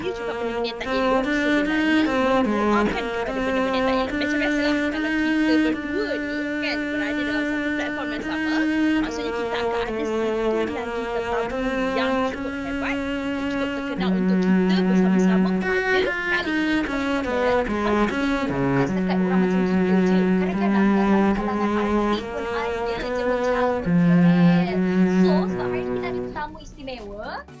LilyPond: \new Staff \with { instrumentName = "cello" } { \time 4/4 \tempo 4 = 73 ais4 c'8 d'8 dis'8 c'8 gis8 ais8 | c'4 d'4 dis'4 d'4~ | d'2 dis'4 ais4 | a4 ais4 c'4 cis'4~ |
cis'4 fis2 fis'8 f'8 | dis'8 cis'8 b8 gis8 cis'8 cis8 fis4~ | fis4 g4 gis4 ais4 | b4 f4 fis4 b,4 | }